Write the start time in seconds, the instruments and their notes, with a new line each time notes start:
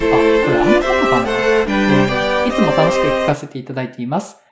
0.00 cello A3, viola E4, violin A4 C5
0.41 cello D4, viola F4
0.62 violin B4 D5
0.80 cello C4, viola G4, violin C5 E5
1.05 violin E5
1.24 cello A3, viola A4, violin C5 F#5
1.65 cello G3, viola D4, violin B4 G5
1.87 violin C5
2.07 cello B3, viola G4, violin D5
2.49 cello C4, violin C5 D#5
2.69 violin D5
2.92 violin D#5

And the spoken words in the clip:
あ、これあの方かな？えー、いつも楽しく聞かせていただいています。